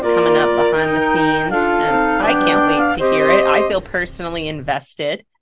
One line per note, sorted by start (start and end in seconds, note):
0.00 0.76 A#3
0.00 0.75 F4
0.00 1.51 A#4
0.00 0.74 D5
0.75 1.49 D#4
0.75 1.50 G5
1.49 1.85 D4
1.49 1.86 F4
1.49 2.20 A4
1.49 2.24 F5
1.85 2.22 C4
1.85 2.23 D#4
2.20 2.96 B3
2.20 2.97 D4
2.20 2.94 D5
2.20 2.78 G5
2.78 2.96 F5
2.96 3.70 C4
2.96 3.72 G4
2.96 3.73 C5
2.96 3.73 D#5